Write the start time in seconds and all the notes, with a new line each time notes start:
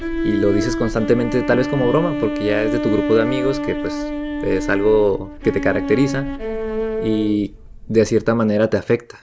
0.00 E4
0.96 D4
5.41 C#4
6.38 A3